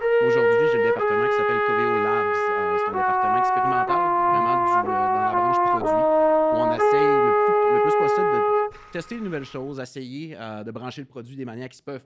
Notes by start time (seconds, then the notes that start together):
0.00 A#4
0.98 G#4
2.93 F#4
3.88 F4
4.85 F#4
5.32 F4
5.83 D#4
6.77 G#4